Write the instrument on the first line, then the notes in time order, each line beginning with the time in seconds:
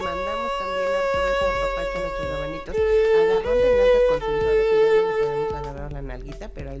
violin
0.00 C#5
2.72 A4
3.43 B4
4.19 A4